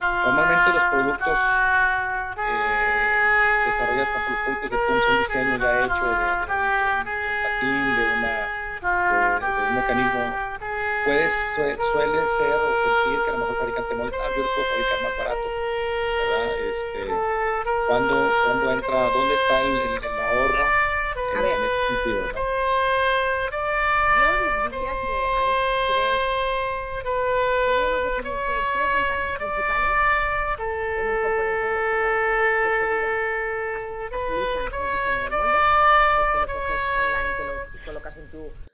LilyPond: \new Staff \with { instrumentName = "oboe" } { \time 4/4 \tempo 4 = 51 f'4 fis'4 gis'2 | ais'8 gis'16 fis'16 f'8 g'8 gis'4. f'8 | g'4 gis'4 ais'2 | c''4 ais'4. a'8 ais'4 |
c''4 d''4 b'4 c''4 | d''4 c''2 b'4 | cis''4 d''4 a'2~ | a'4 b'8 cis''8 d''4 cis''4 | }